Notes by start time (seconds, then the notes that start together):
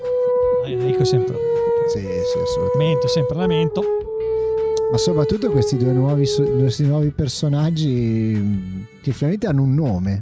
0.00 B4
0.67 F#4
1.31 A#4
2.03 B4
3.38 A4
3.70 G#4
4.04 A4
5.39 G#4
5.72 F#4
6.08 G#4